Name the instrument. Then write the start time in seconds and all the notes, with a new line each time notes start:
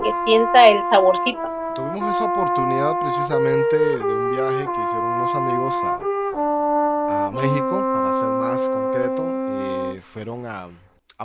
trombone
0.00 F4
1.32 E4
1.99 F4
3.30 A#4
3.99 G4
4.66 F4
6.01 G4
6.34 D4
7.31 C4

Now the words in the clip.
que sienta el saborcito. Tuvimos esa oportunidad precisamente de un viaje que hicieron unos amigos a, a México, para ser más concreto, eh, fueron a, a,